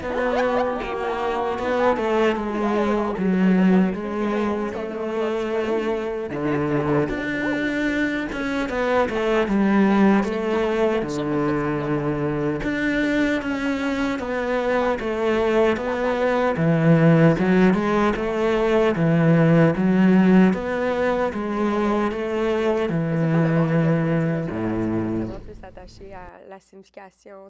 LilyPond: \new Staff \with { instrumentName = "cello" } { \time 4/4 \tempo 4 = 76 b4 ais4 b8 a8 gis4 | fis4 gis4 a2 | d4 d'4. cis'8 b8 a8 | g4 a4 d2 |
d'4 cis'4 b4 a4 | b4 e4 fis8 gis8 a4 | e4 fis4 b4 gis4 | a4 e2 a,4 | }